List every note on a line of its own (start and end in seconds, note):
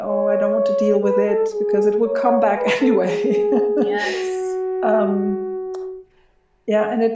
0.00 1.01 C#5
1.01 1.27 B4
1.27 1.50 A4
1.50 2.01 G#4
2.02 2.53 C#5
2.55 2.80 B4
2.80 3.04 A4
3.04 4.02 G#4
4.02 6.05 F#4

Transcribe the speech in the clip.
"Oh, I don't want to deal with it," because it will come back anyway. yes. um, yeah, and at